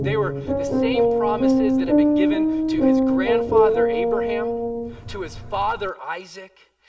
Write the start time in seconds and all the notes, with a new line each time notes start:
0.00 C#3
0.47 C#4
0.71 C4
0.94 A#3
1.39 C4
1.88 D4
2.31 D#4
2.80 C4
3.25 A#3
3.50 A3
3.73 A#3